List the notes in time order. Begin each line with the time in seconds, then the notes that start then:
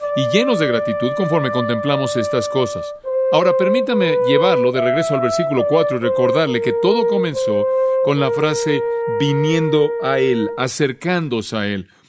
0.00 D5
3.03 C5
3.88 B4
4.73 E5
5.57 D5
6.02 C5
6.45 A#4
7.32 C5
8.15 A#4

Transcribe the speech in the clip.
y llenos de gratitud conforme contemplamos estas cosas. Ahora permítame llevarlo de regreso al versículo 4 y recordarle que todo comenzó con la frase viniendo a Él, acercándose a Él.